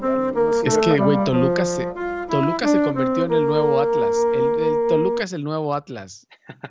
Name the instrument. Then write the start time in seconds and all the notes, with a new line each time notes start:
bassoon
0.00 C4
0.34 A#3
0.64 A3
0.96 G3
1.31 F3
1.94 F4
2.28 E4
2.62 D4
2.94 C4
3.28 A#3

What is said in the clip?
Ya no sirve Es que, güey, Toluca se, Toluca se convirtió en el nuevo Atlas. El, Toluca es el nuevo Atlas.